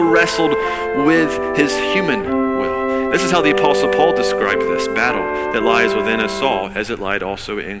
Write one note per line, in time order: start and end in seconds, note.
0.00 1.12 A3
0.00 0.59 E4
0.00 1.13 A4
0.00 1.11 C5
0.62 1.17 F4
1.12 2.23 B3
1.12 1.69 E4
1.12 5.02 G4
1.12 2.25 D5
1.69 2.24 D4
2.25 3.36 C4
2.25 3.35 E5
3.35 4.48 G3
3.35 4.47 B3
3.35 4.45 D5
4.45 5.59 A3
4.45 5.03 C4
4.45 6.67 C5
5.05 5.57 D4
5.05 5.55 F#4
5.55 6.71 G3
5.55 6.68 E4
5.55 6.66 G4